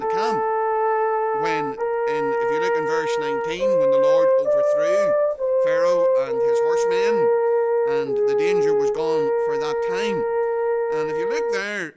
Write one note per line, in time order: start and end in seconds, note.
0.00 1.77 A4
1.77 3.56 A#4
3.59 4.45 C5
4.45 5.34 D5
5.38 6.27 C5
6.27 8.06 A#4
8.06 8.94 G#4
8.94 11.63 A#4